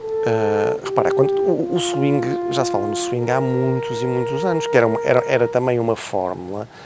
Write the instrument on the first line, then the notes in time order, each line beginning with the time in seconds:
horn
0.00 A4
0.81 G4
1.57 F4
3.17 A#4